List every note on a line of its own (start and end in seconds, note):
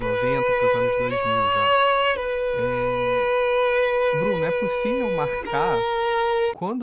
0.01 1.10 B4
1.10 2.16 C#5
2.16 5.43 B4
5.45 6.54 A#4